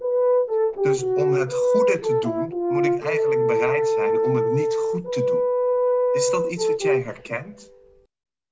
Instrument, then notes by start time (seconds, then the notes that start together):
horn
0.00 B4
0.48 A4
0.76 G4
0.97 F#4
1.48 B4
2.02 A4
2.23 E4
2.51 F4
3.01 A4
5.04 B4
6.56 A4
6.80 G4